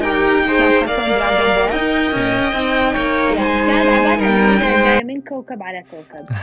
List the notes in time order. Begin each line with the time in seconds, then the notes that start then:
0.00 D#4 G4 A#4 G5
0.47 G#4 C5
0.85 A#3 A#4 D5 F5
1.70 D#4 D#5 G5
2.11 C#4
2.52 C4 D#4
2.93 A#3 C#5
3.36 G#3 C5 G#5
4.17 G3 A#4 G5
4.61 G#3 C5